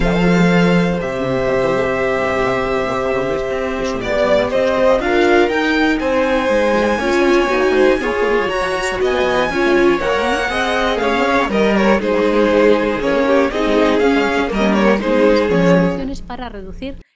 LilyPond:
<<
  \new Staff \with { instrumentName = "violin" } { \time 4/4 \tempo 4 = 120 f''2 e''2~ | e''1 | d''4 dis''4 f''4 g''4 | gis''1~ |
gis''4 ais''4 gis''2 | fis''2 f''4 dis''8 cis''8 | c''2 cis''4 dis''4 | f''4 dis''8 cis''8 c''4 cis''4 | }
  \new Staff \with { instrumentName = "violin" } { \time 4/4 c''1~ | c''1 | d''4 c''4 ais'2 | c''2 cis''4. c''8 |
cis''2 dis''4 cis''4~ | cis''4 dis''4 cis''4 ais'4 | gis'2~ gis'8 g'8 gis'4~ | gis'4 ais'4 gis'2 | }
  \new Staff \with { instrumentName = "viola" } { \time 4/4 a'2 g'2~ | g'1~ | g'2 f'4 dis'4~ | dis'2 f'4 fis'4 |
gis'4 fis'2 f'4 | ais'4 gis'2 ais'4 | dis'2 cis'4 dis'4 | cis'4 ais4 dis'4 cis'4 | }
  \new Staff \with { instrumentName = "cello" } { \time 4/4 f2 c2~ | c2. c'4 | b4 c'4 d'4 dis'4 | c'4 gis4 cis'4 dis'4 |
f'4 fis'4 b4 cis'4 | ais4 c'4 cis'4 g4 | gis2 ais4 c'4 | cis'4 g4 gis4 f4 | }
>>